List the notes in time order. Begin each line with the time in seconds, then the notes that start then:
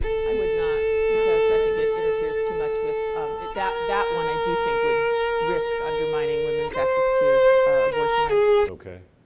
0.02 A4
3.55 A#4
6.73 C5
7.92 A#4
8.29 G#4